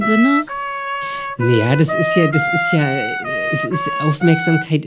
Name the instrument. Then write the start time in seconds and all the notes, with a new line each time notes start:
trumpet
0.00 E5
0.48 C#5
1.38 B4
1.87 D#5
2.32 F5
2.78 F#5
3.23 D#5
3.71 C#5
4.19 F#5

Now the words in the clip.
Sinne? Naja, das ist ja, das ist ja, es ist, Aufmerksamkeit